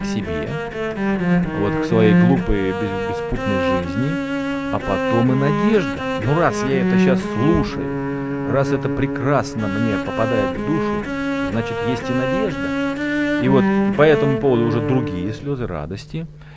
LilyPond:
\new Staff \with { instrumentName = "cello" } { \time 4/4 \tempo 4 = 125 g8 a8 ais8 a8 g8 f8 dis4 | f4 ais2 c'4 | cis'2 c'4 gis4 | cis'8 c'8 ais8 gis8 fis4 gis4 |
cis1 | cis'4 c'4 gis4 cis'4 | ais4 c'4 cis'4 d'4 | g4 a4 d2 | }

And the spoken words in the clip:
к себе, вот к своей глупой, без, беспутной жизни, а потом и надежда. Ну, раз я это сейчас слушаю, раз это прекрасно мне попадает в душу, значит, есть и надежда. И вот по этому поводу уже другие слезы радости.